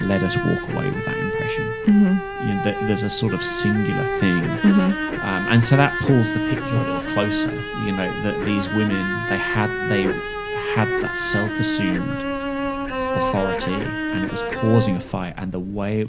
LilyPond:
\new Staff \with { instrumentName = "cello" } { \time 4/4 \tempo 4 = 128 f'4. g'8 a'2 | g'2. f'4 | g'4 f'8 e'16 dis'16 cis'8 dis'8 f'4 | fis'8 f'8 dis'4 cis'4 dis'4 |
gis'2 cis'8 dis'8 f'4~ | f'8 fis'4 gis'4. fis'8 f'8~ | f'8 dis'4 cis'2 c'8~ | c'8 ais8 c'16 cis'16 dis'4 ais8 c'4 | }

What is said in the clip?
let us walk away with that impression. Mm-hmm. You know, th- there's a sort of singular thing Mm-hmm. um, and so that pulls the picture a little closer. You know that these women they had they had that self-assumed authority, and it was causing a fight. And the way it